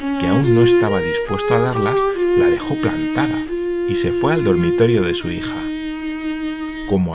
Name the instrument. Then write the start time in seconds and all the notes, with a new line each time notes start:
viola
0.00 C#4
0.43 F4
0.86 A#4
1.26 G#4
1.73 G4
2.15 F4
2.59 D#4
3.48 F4
5.20 D#4